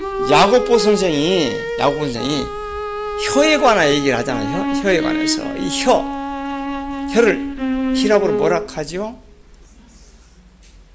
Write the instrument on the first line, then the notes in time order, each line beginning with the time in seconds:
viola
0.00 G4
0.54 G#4
1.07 A#4
2.15 G#4
4.29 C#4
4.85 D#4
5.40 C#4
7.57 C4
8.09 G#3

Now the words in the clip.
야고보 선생이 야고보 선생이 혀에 관한 얘기를 하잖아요. 혀, 에 관해서 이 혀, 혀를 히라보로 뭐라 하죠?